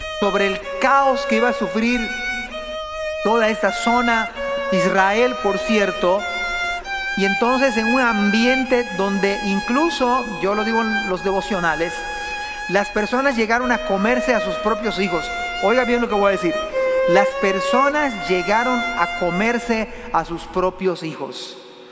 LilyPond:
\new Staff \with { instrumentName = "violin" } { \time 4/4 \tempo 4 = 97 dis''4 cis''2 fis''4 | dis''2 f''4 cis''4 | dis''2 f''4 g''4 | gis''4 g''4 gis''2~ |
gis''4 g''4 gis''2~ | gis''2 dis''2 | f''2 dis''4 c''4 | cis''4 f''2. | }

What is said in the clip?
sobre el caos que iba a sufrir toda esta zona, Israel, por cierto, y entonces en un ambiente donde incluso, yo lo digo en los devocionales, las personas llegaron a comerse a sus propios hijos. Oiga bien lo que voy a decir. las personas llegaron a comerse a sus propios hijos.